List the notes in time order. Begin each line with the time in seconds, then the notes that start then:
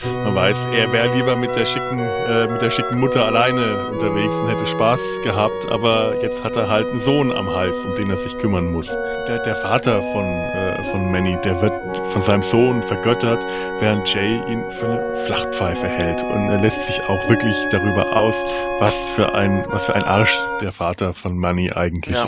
0.00 B2 F#4 B4 D#5
0.99 B3
1.47 E5
1.95 A#3 C#5 F#5
2.48 E5
2.95 B3 B4 D#5
3.91 E3 G#4 C#5
4.90 F#3 F#4 A#4
5.89 B3 B4 D#5
8.84 A#3 C#5 F#5
9.82 B3 D#5 G#5
10.81 C#4 F4 C#5
11.32 F#5
11.80 F#3 C#4 A#4
14.74 A#3 F#4 C#5
15.70 B3 G#5
15.77 D#5
16.70 C#4 C#5
17.23 D4
17.69 C#4 F4
19.65 A#4 F5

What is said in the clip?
Man weiß, er wäre lieber mit der schicken, äh, mit der schicken Mutter alleine unterwegs und hätte Spaß gehabt, aber jetzt hat er halt einen Sohn am Hals, um den er sich kümmern muss. Der, der Vater von, äh, von Manny, der wird von seinem Sohn vergöttert, während Jay ihn für eine Flachpfeife hält und er lässt sich auch wirklich darüber aus, was für ein, was für ein Arsch der Vater Vater von Money eigentlich ja.